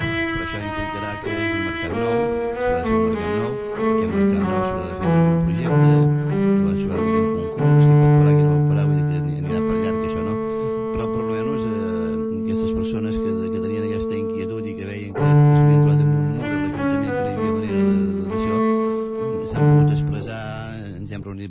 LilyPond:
\new Staff \with { instrumentName = "double bass" } { \time 4/4 \tempo 4 = 95 e'4 dis'4 e'4 ais4 | b8 a8 gis4 a8 g8 fis4 | e4 d4 g4 a4 | d2. a4~ |
a1~ | a1 | d2 d'8 cis'8 b8 a8 | g4 a2 d4 | }